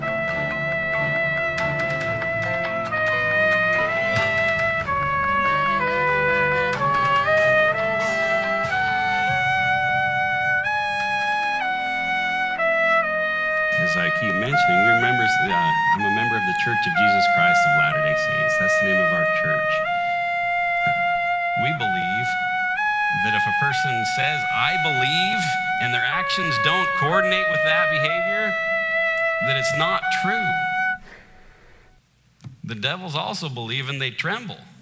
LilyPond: \new Staff \with { instrumentName = "trumpet" } { \time 4/4 \tempo 4 = 62 e''2. dis''4 | e''4 cis''4 b'4 cis''8 dis''8 | e''4 fis''2 gis''4 | fis''4 e''8 dis''4. f''8 fis''8 |
ais''8 gis''4 f''4 dis''4.~ | dis''8 f''2 fis''4 gis''8~ | gis''8 fis''2~ fis''8 cis''4 | dis''4 e''2 fis''4 | }